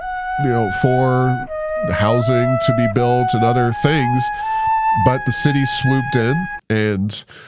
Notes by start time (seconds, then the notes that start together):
0.00 F#5
1.47 D#5
2.19 E5
2.95 F#5
3.69 G#5
4.41 A5
5.12 G#5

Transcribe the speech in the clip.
you know, for housing to be built and other things. But the city swooped in and